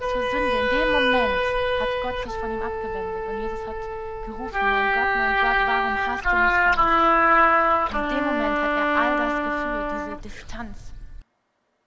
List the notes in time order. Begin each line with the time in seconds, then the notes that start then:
0.00 B4
2.26 A4
4.52 G4
6.24 F4
6.76 E4
7.92 D4